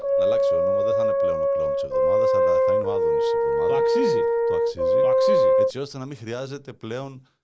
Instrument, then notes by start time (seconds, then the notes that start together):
horn
0.00 C#5
1.90 C5
2.84 A#4
4.77 C5